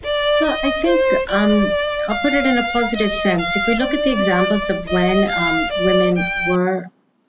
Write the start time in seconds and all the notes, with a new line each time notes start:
0.03 D5
0.44 D#5
0.84 C5
1.28 D5
2.09 F5
2.94 D#5
3.38 F5
3.79 D5
4.86 D#5
5.28 F5
5.70 D5
6.15 G5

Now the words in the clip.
Well, I think um, I'll put it in a positive sense. If we look at the examples of when um, women were